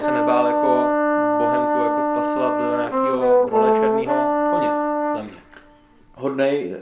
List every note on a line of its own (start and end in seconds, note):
0.00 2.90 D4
2.90 3.18 C4
3.18 3.47 B3
3.48 4.05 A3
4.05 5.22 D4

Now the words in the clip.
se nebál jako Bohemku jako pasovat do nějakého role černého koně, za mě. Hodnej